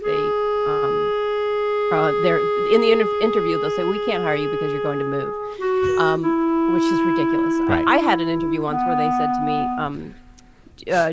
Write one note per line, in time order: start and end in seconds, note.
0.00 5.57 G#4
5.58 6.19 F#4
6.19 8.67 E4
8.67 9.91 B3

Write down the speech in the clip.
they um, uh, they're in the inter- interview they'll say we can't hire you because you're going to move um, which is ridiculous. I- Right. I, had an interview once where they said to me um, uh,